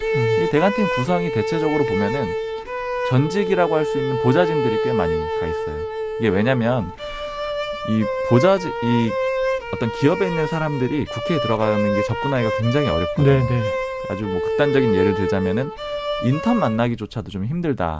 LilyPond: \new Staff \with { instrumentName = "violin" } { \time 4/4 \tempo 4 = 114 a'4 b'4 a'2~ | a'4 b'4 a'2~ | a'1~ | a'4~ a'16 d''2 c''8.~ |
c''16 ais'4 c''4 ais'4.~ ais'16~ | ais'4 d''4 c''4 ais'8 c''8 | d''4 c''2 a'4~ | a'2 d''4 cis''4 | }